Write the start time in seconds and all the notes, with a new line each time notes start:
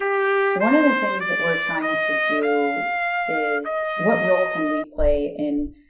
0.00 G4
0.60 C5
1.20 D5
1.81 D#5
2.42 F5
3.64 D#5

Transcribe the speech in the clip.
one of the things that we're trying to do is what role can we play in